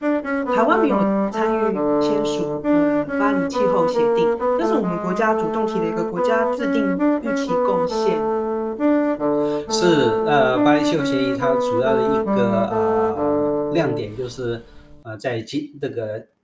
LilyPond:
\new Staff \with { instrumentName = "bassoon" } { \time 4/4 \tempo 4 = 137 d'8 cis'8 b8 a8 g4 a4 | d2 d'4 cis'4 | b4 ais4 b8 a8 gis4 | a2 b4 cis'4 |
d'8 cis'8 b4 a2 | d'4 d4 a2 | d'4 cis'4 b4 a4 | g4 a4 d2 | }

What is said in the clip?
台湾没有参与签署呃巴黎气候协定，那是我们国家主动提的一个国家制定预期贡献。是呃，巴黎气候协议它主要的一个呃亮点就是呃在减这个。